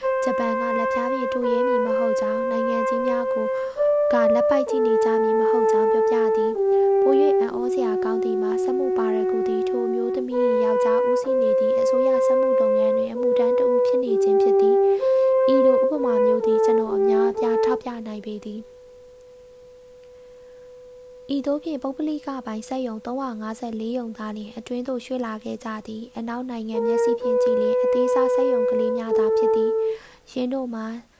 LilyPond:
\new Staff \with { instrumentName = "horn" } { \time 4/4 \tempo 4 = 64 c''4. b'8 c''2 | d''4 a'2 g'4 | fis'2. b'4 | c''2 b'4 g'4 |
c''4 b'8 a'8 g'8 a'8 b'4~ | b'1~ | b'1~ | b'8 ais'8 b'2 a'4 | }